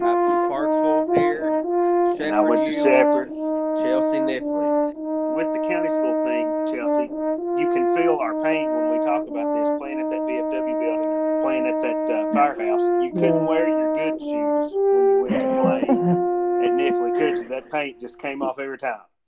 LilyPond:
\new Staff \with { instrumentName = "horn" } { \time 4/4 \tempo 4 = 110 f'4 dis'4 f'8 dis'8 f'4 | dis'4 d'4 dis'2 | d'4 dis'2.~ | dis'8 d'8 dis'8 f'4. dis'4~ |
dis'4 d'4 dis'2~ | dis'2. f'4 | dis'2 d'4 g'4 | c'4 f'2. | }